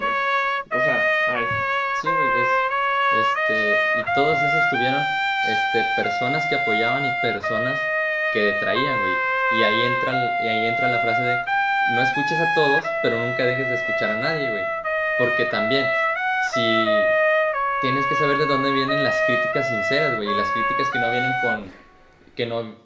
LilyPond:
\new Staff \with { instrumentName = "trumpet" } { \time 4/4 \tempo 4 = 89 cis''4 dis''4 cis''4 c''4 | cis''4 dis''4 f''4 g''4~ | g''4 f''2 dis''4~ | dis''4 c''2 f''4~ |
f''4 g''4 gis''4 e''4~ | e''2 dis''4 e''4 | fis''8 e''8 dis''4 cis''2 | dis''4 e''4 cis''4 fis''4 | }